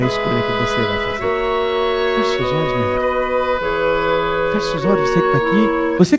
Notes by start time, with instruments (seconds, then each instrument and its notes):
0.00 bassoon G#3, clarinet G#4, oboe B4, flute E5
1.18 bassoon A#3, clarinet F#4, oboe C#5
2.39 bassoon B3, flute D#5
3.00 oboe B4
3.60 bassoon E3, clarinet G#4, flute C#5
4.78 bassoon A#3, clarinet F#4, oboe C#5
5.41 clarinet E4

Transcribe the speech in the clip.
a escolha que você vai fazer? Feche seus olhos, meu irmão. Feche seus olhos, você que está aqui. Você